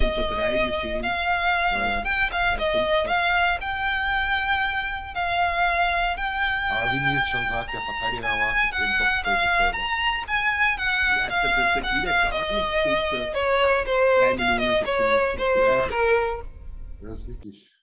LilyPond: \new Staff \with { instrumentName = "violin" } { \time 4/4 \tempo 4 = 117 dis''2 f''2 | g''8 f''8 dis''4 f''4 g''4~ | g''2 f''2 | g''2. ais''4 |
gis''4 fis''4 f''4 ais''4 | gis''4 fis''4 f''4 fis''8 f''8 | dis''2 cis''4 c''4 | f''8 dis''8 cis''4 c''4 ais'4 | }